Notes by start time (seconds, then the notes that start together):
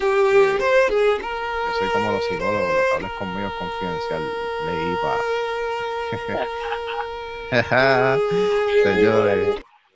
0.00 G4
0.59 C5
0.89 G#4
1.22 A#4
2.39 C5
3.01 A#4
7.77 G#4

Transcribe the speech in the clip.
Eh, yo soy como los psicólogos, lo que hables conmigo es confidencial, leí para... Señores.